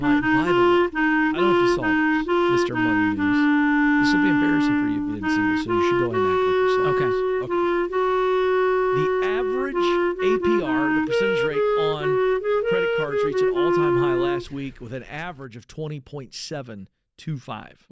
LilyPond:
\new Staff \with { instrumentName = "clarinet" } { \time 4/4 \tempo 4 = 133 d'8 dis'8 f'4 dis'4 f'4 | dis'4 f'4 dis'4 d'4~ | d'2.~ d'8 dis'8~ | dis'8 f'4 fis'2~ fis'8~ |
fis'8 f'4 fis'2~ fis'8~ | fis'4. f'4 fis'8 f'8 dis'8~ | dis'8 ais'4 gis'4 fis'4 gis'8 | ais'4 gis'8 fis'8 f'2 | }